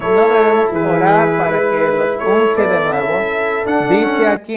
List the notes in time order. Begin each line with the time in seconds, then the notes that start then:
0.00 A3 E4 A4 C#5
0.71 E3 G#4 B4
1.45 G#3 B4
2.19 A3 A4 C#5
2.56 B3 D5
2.91 C#4 E5
3.65 D4 F#5
4.02 C#4